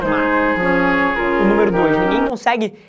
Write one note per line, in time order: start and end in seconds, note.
0.00 0.55 G#3
0.00 0.58 D#4
0.00 1.72 G#4
0.00 0.57 C5
0.55 1.12 F3
0.55 1.15 C#4
0.62 1.15 C#5
1.15 1.73 C#3
1.15 1.72 F4
1.15 2.29 A#4
1.72 2.30 D#3
1.72 2.03 D#4
1.72 2.29 G4
2.03 2.30 C#4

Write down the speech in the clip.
o macro. O número dois, ninguém consegue